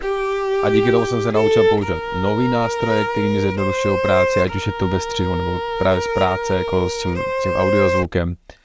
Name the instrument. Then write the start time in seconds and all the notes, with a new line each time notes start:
violin
0.02 G4
1.33 A4
1.81 A#4
3.57 C5
4.48 A#4
7.15 C5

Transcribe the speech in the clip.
A díky tomu jsem se naučil používat nový nástroje, který mi zjednodušují práci, ať už je to bez střihu, nebo právě z práce jako s tím, tím audiozvukem,